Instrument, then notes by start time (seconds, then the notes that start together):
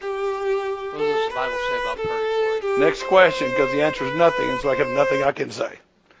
violin
0.01 G4
0.97 A4
1.29 B4
1.96 A4
2.61 G4
2.98 C5
3.96 B4
4.62 C5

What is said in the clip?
What does the Bible say about purgatory? Next question, because the answer is nothing, and so I have nothing I can say.